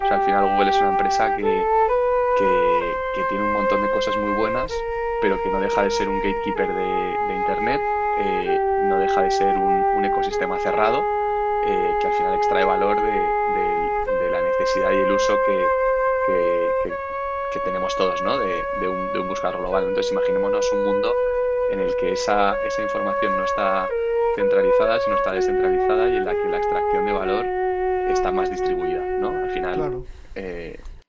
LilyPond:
\new Staff \with { instrumentName = "flute" } { \time 4/4 \tempo 4 = 64 g'4. a'8 b'4 c''4~ | c''4 ais'2 gis'4~ | gis'4 g'2 gis'4~ | gis'2. c''4~ |
c''2 cis''2~ | cis''4 b'2. | cis''4. ais'8 b'8 cis''8 fis'4 | gis'4 fis'2. | }